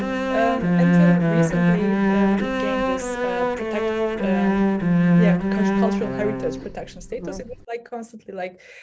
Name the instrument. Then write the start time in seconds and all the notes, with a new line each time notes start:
cello
0.00 C4
0.61 F3
1.20 E3
1.52 F3
1.78 G3
2.40 C4
3.00 B3
3.57 A3
4.19 G3
4.81 F3
5.40 G3
5.99 C3